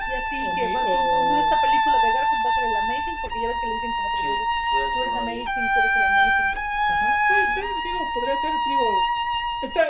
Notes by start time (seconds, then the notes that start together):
0.00 A5
3.29 A#5
5.45 G5
6.55 G#5
7.62 A#5